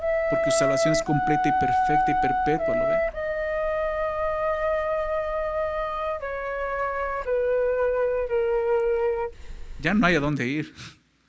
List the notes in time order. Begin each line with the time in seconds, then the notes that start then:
0.00 E5
1.04 F#5
2.58 E5
3.13 D#5
6.20 C#5
7.25 B4
8.28 A#4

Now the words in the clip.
porque su salvación es completa y perfecta y perpetua, ¿lo ve? Ya no hay a dónde ir.